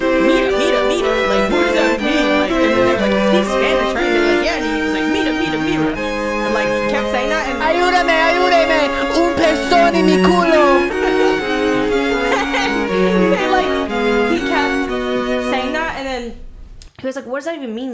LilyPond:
<<
  \new Staff \with { instrumentName = "violin" } { \time 4/4 \tempo 4 = 121 c''4 d''4 e''4 f''8 a''8 | g''4 e''4 d''4 dis''4 | f''4 g''2. | gis''2 dis''4 f''4~ |
f''2. fis''4 | ais''4 gis''4 fis''2 | f''4 fis''4 cis''4 dis''4 | f''4 fis''4 dis''2 | }
  \new Staff \with { instrumentName = "violin" } { \time 4/4 g'2 b'4 c''4 | d''4 c''4 b'4 c''4 | ais'1 | c''2. cis''4~ |
cis''1~ | cis''4. b'8 ais'4 gis'4~ | gis'4 ais'4. gis'8 fis'4 | gis'4 fis'2. | }
  \new Staff \with { instrumentName = "viola" } { \time 4/4 e'4 g'2 f'8 e'8 | d'4 e'8 f'8 g'2 | f'4 dis'2.~ | dis'2 gis'2~ |
gis'2. cis'4 | fis'4 f'4 fis'4 dis'4 | cis'2 fis'8 e'8 dis'8 cis'8 | b4 cis'4 b2 | }
  \new Staff \with { instrumentName = "cello" } { \time 4/4 c'4 b4 a8 g8 a4 | b4 c'4 g4 c'4 | d'4 dis'2 dis4 | gis2. cis'4~ |
cis'2. a8 gis8 | fis4 cis'4 dis'4 c'4 | cis'8 b8 ais8 gis8 fis4 b8 ais8 | gis4 ais4 b2 | }
>>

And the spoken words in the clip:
Mira, mira, mira. Like, what does that mean? Like, and then they were like, he speaks Spanish, right? And they were like, yeah. And he was like, mira, mira, mira. And, like, kept saying that. And Ayúdame, ayúdame, un pezón y mi culo. they like, he kept saying that. And then he was like, what does that even mean?